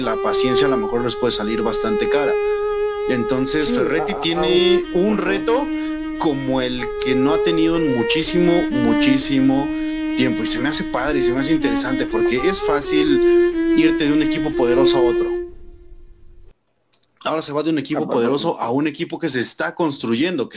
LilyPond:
\new Staff \with { instrumentName = "viola" } { \time 4/4 \tempo 4 = 124 g'2 gis'2~ | gis'1~ | gis'4 f'4 dis'2~ | dis'2 gis'2 |
ais'4 dis'4 d'4 dis'4~ | dis'2. f'8 dis'8 | cis'8 dis'8 f'8 g'8 gis'8 fis'8 f'4 | e'4 dis'4 f'2 | }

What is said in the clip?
la paciencia a lo mejor les puede salir bastante cara. Entonces Ferretti tiene un reto como el que no ha tenido en muchísimo, muchísimo tiempo. Y se me hace padre y se me hace interesante porque es fácil irte de un equipo poderoso a otro. Ahora se va de un equipo poderoso a un equipo que se está construyendo, que